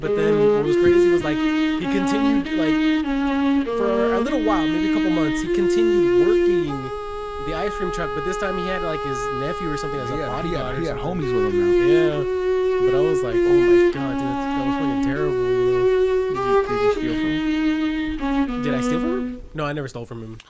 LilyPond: \new Staff \with { instrumentName = "viola" } { \time 4/4 \tempo 4 = 99 gis4 f'4 dis'4 cis'4 | dis'4 cis'4 ais4 dis'4~ | dis'4 f'2 gis'4~ | gis'1~ |
gis'2~ gis'8 fis'8 f'4 | fis'2 f'4 cis'4~ | cis'4 fis'2 g'8 gis'8 | dis'2 cis'8 b4. | }